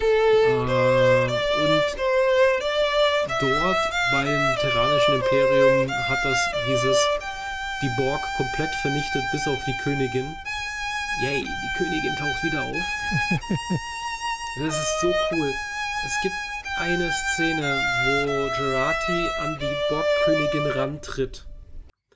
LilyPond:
\new Staff \with { instrumentName = "violin" } { \time 4/4 \tempo 4 = 92 a'4 c''4 d''4 c''4 | d''4 e''4 f''8 e''8 d''4 | c''4 f''4 d''4 g''4~ | g''1 |
gis''4. g''2 gis''8~ | gis''8 ais''2 dis''4 gis''8~ | gis''4. g''4. f''4 | e''2 d''2 | }